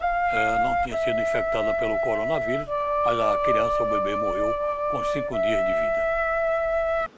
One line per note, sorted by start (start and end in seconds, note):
0.00 0.88 F5
0.91 2.66 E5
2.66 5.31 D5
5.31 7.06 E5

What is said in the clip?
é, não tinha sido infectada pelo coronavírus, mas a criança, o bebê, morreu com cinco dias de vida.